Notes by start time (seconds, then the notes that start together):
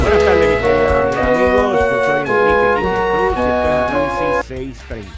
0.00 G#3 G#4 E5
0.06 B4
0.60 A#3 F#4 C#5
1.14 B3 B4 D#5
1.68 A#3 C#5 F#5
2.24 G#3 F4 B4 G#5
2.76 F#3 A#4 A#5
2.83 F#4
3.35 B3 D#5 G#5
3.91 C#4 F4 C#5
4.17 B4